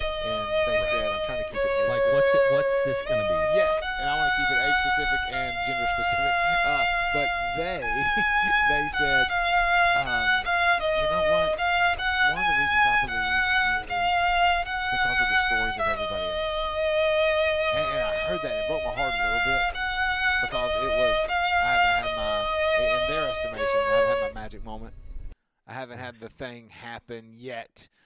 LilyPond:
\new Staff \with { instrumentName = "violin" } { \time 4/4 \tempo 4 = 79 dis''2 cis''2 | dis''4 fis''2 f''4~ | f''2~ f''16 gis''4. fis''16~ | fis''16 f''4 fis''8 f''8 dis''4 f''8 fis''16~ |
fis''16 gis''4 fis''4 f''4 fis''8.~ | fis''8. e''16 dis''2.~ | dis''4 f''4 fis''4 dis''4 | f''4 dis''2 cis''4 | }